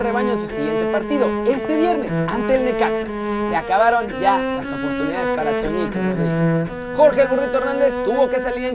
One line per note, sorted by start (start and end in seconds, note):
0.00 0.49 G#3
0.50 1.01 A3
1.01 1.52 G#3
1.55 2.07 A3
2.08 2.29 E3
2.29 2.55 G#3
2.56 3.06 A3
3.06 3.57 G#3
3.58 4.09 A#3
4.11 4.62 C4
4.63 5.14 C#4
5.14 5.38 B3
5.38 5.64 A3
5.66 5.92 G#3
5.93 6.15 F#3
6.15 6.66 E3
6.68 8.72 B3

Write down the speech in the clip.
rebaño en su siguiente partido, este viernes, ante el Necaxa. Se acabaron ya las oportunidades para Toñito Rodríguez. Jorge el Burrito Hernández tuvo que salir en